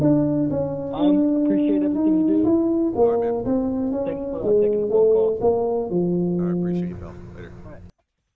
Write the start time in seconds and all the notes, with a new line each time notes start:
0.00 D4
0.50 C#4
0.97 D4
1.94 D#4
2.44 E4
2.95 A#3
3.44 C4
3.91 C#4
4.43 G#3
4.89 A3
5.40 A#3
5.89 F3